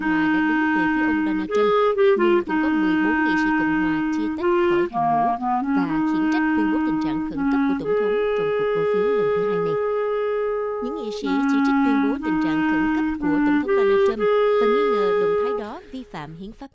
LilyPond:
\new Staff \with { instrumentName = "clarinet" } { \time 4/4 \tempo 4 = 123 dis'2. gis'4 | g'8 f'8 dis'2.~ | dis'4 f'4 ais4 b8 cis'8 | dis'2. cis'4 |
gis'1~ | gis'2. cis'4~ | cis'4 dis'2 d'4 | g'4 gis'2. | }